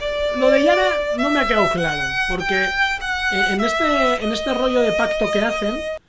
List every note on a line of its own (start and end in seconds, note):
0.00 1.18 D5
1.18 1.77 E5
1.77 2.37 F#5
2.39 2.99 G5
3.01 3.58 F#5
3.58 4.18 E5
4.21 5.98 D#5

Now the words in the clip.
lo de Yara no me ha quedado claro, porque en, en este, en este rollo de pacto que hacen,